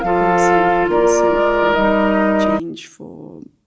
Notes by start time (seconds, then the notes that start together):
0.00 F3 F4 A4 F5
0.87 A#3 A#4 D5
1.31 G#3
1.73 G3 D#4 D#5